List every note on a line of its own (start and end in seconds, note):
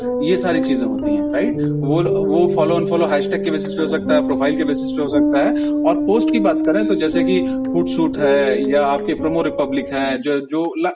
0.00 0.50 B3
0.50 1.01 C4
1.01 1.52 D4
1.52 2.03 D3
2.04 4.04 G3
4.04 5.06 C4
5.10 6.09 D4
6.09 7.10 D#4
7.12 8.14 C4
8.15 9.17 G#3
9.18 10.16 C#4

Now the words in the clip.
ये सारी चीज़ें होती हैं राइट वो वो फॉलो अनफॉलो हैशटैग के बेसिस पे हो सकता है प्रोफ़ाइल के बेसिस पे हो सकता है। और पोस्ट की बात करें तो जैसे कि हुट सूट है या आपके प्रोमो रिपब्लिक है जो जो